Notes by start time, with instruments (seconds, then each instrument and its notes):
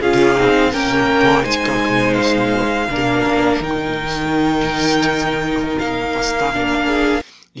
0.00 cello C#4, viola F4, violin G#4 F5
0.35 cello C4, viola D#4
0.72 cello A#3, viola C#4, violin A#4 G5
1.42 cello G#3, viola D#4, violin C5 G#5
2.13 violin F5
2.89 cello A#3, viola D4, violin A#4
3.60 cello D#3, viola D#4, violin G5
5.78 cello A#3, violin F5
6.52 viola D4
6.85 violin G#4